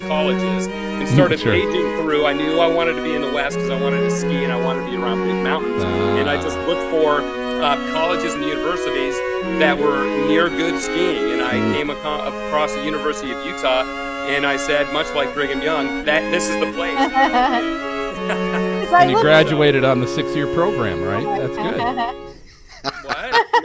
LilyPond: <<
  \new Staff \with { instrumentName = "violin" } { \time 4/4 \tempo 4 = 86 cis''4 dis''4 b'4 cis''4 | dis''4 cis''4 b'4 ais'4 | gis'4 cis''4 dis''4 e''4 | dis''4 cis''4 b'4 fis''4 |
e''4 dis''2 f''4~ | f''2 fis''4 gis''4 | fis''4 e''4 dis''4. cis''8~ | cis''1 | }
  \new Staff \with { instrumentName = "violin" } { \time 4/4 ais'2 gis'4 fis'4~ | fis'4 gis'2 fis'4 | f'4 fis'2 cis''4~ | cis''8 b'4 ais'8 gis'4 fis'8 gis'8~ |
gis'8 ais'8 c''2 cis''4~ | cis''2. c''4 | cis''8 dis''4 cis''4. c''4 | gis'1 | }
  \new Staff \with { instrumentName = "viola" } { \time 4/4 fis'4 dis'2 cis'4 | b4 gis4 cis'2 | b4 cis'4. b4 ais8 | fis'4. e'8 dis'4 cis'8 dis'8 |
e'8 fis'8 gis'2.~ | gis'2 cis'4 dis'4 | cis'8 dis'8 e'8 gis'8 a'4 gis'8 fis'8 | f'1 | }
  \new Staff \with { instrumentName = "cello" } { \time 4/4 fis4 g4 gis4 ais4 | b4 f2 fis4 | gis4 ais4 b4 cis'4 | dis'8 e'8 fis'8 fis8 gis4 ais8 c'8 |
cis'4 gis2 cis'4~ | cis'4. b8 ais4 gis4 | ais8 c'8 cis'4 fis4 gis4 | cis1 | }
>>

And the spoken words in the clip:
colleges and started Sure. paging through. I knew I wanted to be in the West because I wanted to ski and I wanted to be around big mountains. And I just Ah. looked for uh, colleges and universities that were near good skiing. And I came aco- across the University of Utah, and I said, much like Brigham Young, that this is the place. for me. 'Cause And you looked- graduated on the six-year program, right? That's good. What?